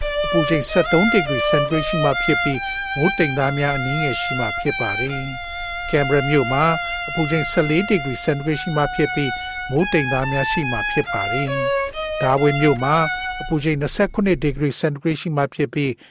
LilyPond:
\new Staff \with { instrumentName = "violin" } { \time 4/4 \tempo 4 = 141 d''4. dis''8 f''4 d''4 | dis''4 f''4 g''2 | f''2. g''4 | f''1~ |
f''1 | fis''2. gis''4 | a''4 gis''4 f''4 cis''4 | dis''4 f''4 fis''2 | }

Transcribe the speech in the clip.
အပူချိန်73 degree centigrade ရှိမှဖြစ်ပြီး မိုးတိမ်သားများအနည်းငယ်ရှိမှဖြစ်ပါတယ်။ Canberra မြို့မှာ အပူချိန်14 degree centigrade ရှိမှဖြစ်ပြီး မိုးတိမ်သားများရှိမှဖြစ်ပါတယ်။ Darwin မြို့မှာ အပူချိန်29 degree centigrade ရှိမှဖြစ်ပြီး